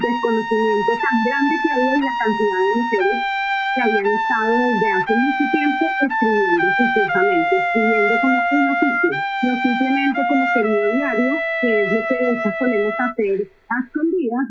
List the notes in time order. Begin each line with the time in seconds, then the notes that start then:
0.00 A#5
0.98 A5
2.01 A#5
3.00 G5
4.04 A5
5.06 G5
6.09 A5
6.58 G5
7.08 F5
9.11 G5
10.14 F5
10.63 E5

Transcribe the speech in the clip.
desconocimiento tan grande que había y la cantidad de mujeres que habían estado desde hace mucho tiempo escribiendo juiciosamente, escribiendo como un oficio, no simplemente como querido diario, que es lo que muchas solemos hacer a escondidas,